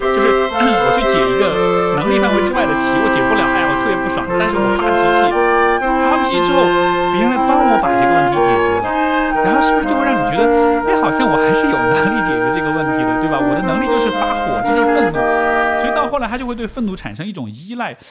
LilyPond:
<<
  \new Staff \with { instrumentName = "flute" } { \time 4/4 \tempo 4 = 119 e''4 f''4 e''8 d''4.~ | d''4 c''2.~ | c''4. f''4 g''4.~ | g''8 a''2 g''4 f''8~ |
f''8 g''8 gis''4. g''4 f''8~ | f''4. g''2~ g''8~ | g''1 | f''2 dis''2 | }
  \new Staff \with { instrumentName = "oboe" } { \time 4/4 c''1 | b'4 g'2.~ | g'8 a'8 ais'8 c''4 d''4 c''8~ | c''2. ais'8 gis'8~ |
gis'8 cis''4 c''4 ais'4 c''8~ | c''8 ais'2.~ ais'8~ | ais'2. c''4~ | c''4 ais'8 gis'8 g'2 | }
  \new Staff \with { instrumentName = "clarinet" } { \time 4/4 g'4 a'4 g'4 a'4 | g'8 f'8 e'2.~ | e'8 f'2. e'8~ | e'8 f'2 e'4 f'8~ |
f'4. dis'2~ dis'8~ | dis'8 d'4 dis'2~ dis'8~ | dis'1~ | dis'4 d'4 ais2 | }
  \new Staff \with { instrumentName = "bassoon" } { \time 4/4 c'4 a8 b8 c'4 f4 | g4 c2.~ | c8 f8 g8 a4 ais4 c'8~ | c'8 f2 c'4 cis'8~ |
cis'8 ais4 dis'4 dis4 gis8~ | gis8 ais4 dis2~ dis8~ | dis4. dis'4 d'8 c'8 ais8 | gis4 ais4 dis2 | }
>>